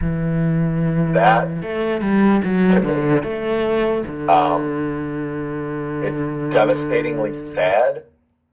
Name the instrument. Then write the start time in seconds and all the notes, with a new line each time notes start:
cello
0.01 E3
1.62 A3
2.00 G3
2.44 F#3
2.82 D3
3.22 A3
4.07 D3